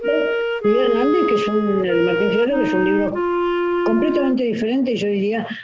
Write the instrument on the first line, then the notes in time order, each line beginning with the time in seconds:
clarinet
0.00 A#4
0.61 G#4
1.86 A#4
2.49 D#4
3.12 F4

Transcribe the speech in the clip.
y Hernández, que es un, el Martín Fierro, que es un libro completamente diferente y yo diría